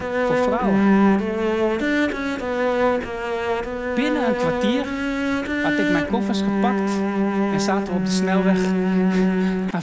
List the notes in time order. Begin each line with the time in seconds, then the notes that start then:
0.00 B3
0.61 G3
1.19 A3
1.80 D4
2.12 C#4
2.39 B3
3.04 A#3
3.64 B3
4.84 C#4
5.46 D4
6.08 G3
7.87 F#3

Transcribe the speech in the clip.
voor vrouwen. Binnen een kwartier had ik mijn koffers gepakt en zaten we op de snelweg naar